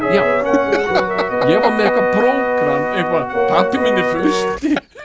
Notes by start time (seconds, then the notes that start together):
0.00 C#4 G#4 C#5 E5
0.23 B3
0.41 A#3 C#4 F#5
0.65 G#3
0.85 F#3 F#4 B4
1.07 A#4 E5
1.27 B3 B4 D#5
3.28 A#3 C#5 F#5
3.73 B3 B4 D#5
4.15 F#3 A#4 C#5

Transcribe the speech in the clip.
Já. Ég var með eitthvað prógram eitthvað, pappi minni fyrsti